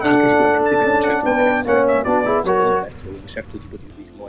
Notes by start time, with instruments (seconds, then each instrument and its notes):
0.00 tuba D4, trombone D4, horn A4, trumpet F#5
0.64 trumpet A5
0.83 tuba C#4
1.03 trumpet F#5
1.23 tuba B3, horn B4, trumpet G5
1.65 tuba A#3, trombone C#4, horn C#5, trumpet F#5
1.87 trumpet E5
2.04 tuba B3, trombone D4, horn F#4, trumpet D5
2.24 trombone E4, horn G#4
2.44 tuba F#3, trombone F#4, horn A#4, trumpet C#5